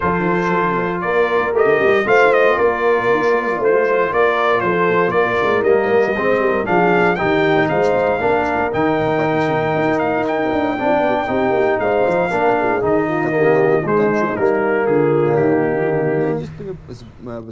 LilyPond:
<<
  \new Staff \with { instrumentName = "trumpet" } { \time 4/4 \tempo 4 = 117 c''2 d''4 dis''4 | f''8 dis''8 d''2 c''4 | d''4 c''4 d''4 dis''4~ | dis''4 f''4 g''4 f''4~ |
f''4 g''2~ g''8 f''8 | g''2. f''4~ | f''4 dis''2 c''4 | ais'4 gis'4 g'2 | }
  \new Staff \with { instrumentName = "horn" } { \time 4/4 a'2 ais'2 | c''4 ais'2 c''4 | ais'4 a'4 ais'2 | c''8 ais'8 gis'4 g'4 c''4 |
ais'1~ | ais'4 d''4 g'4 c''4 | ais'8 gis'4 f'8 g'4 dis'4~ | dis'4 f'4 dis'2 | }
  \new Staff \with { instrumentName = "trombone" } { \time 4/4 f'2. g'4 | f'1~ | f'2. ais4 | c'4 d'4 dis'2 |
d'4 dis'2.~ | dis'4 d'4 dis'2 | d'4 dis'4 ais4 gis4 | ais1 | }
  \new Staff \with { instrumentName = "tuba" } { \time 4/4 f2 ais4 a8 g8 | a4 ais2 a4 | ais4 f4 ais8 gis8 g4 | gis8 g8 f4 dis4 gis4 |
ais4 dis2 dis'4~ | dis'8 d'8 c'8 b8 c'8 ais8 gis8 f8 | ais4 dis2 gis4 | g4 d4 dis2 | }
>>